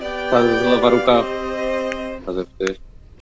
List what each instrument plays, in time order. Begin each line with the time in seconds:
0.00 cello B3, viola G4, violin D5 G5
0.81 violin F5
1.10 cello C4, violin C5 D#5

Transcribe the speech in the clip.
estás a lavar o carro. Estás a perceber?